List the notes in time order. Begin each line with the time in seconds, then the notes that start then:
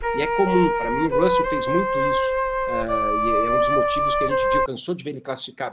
0.02 A#4
1.10 B4
1.43 C5
2.87 D5
4.30 C5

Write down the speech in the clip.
E é comum, para mim o Russell fez muito isso. Uh, e é um dos motivos que a gente viu, cansou de ver ele classificar